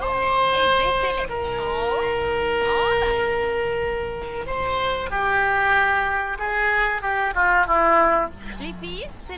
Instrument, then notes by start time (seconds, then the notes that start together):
oboe
0.00 C5
1.29 A#4
4.46 C5
5.10 G4
6.38 G#4
7.02 G4
7.34 F4
7.67 E4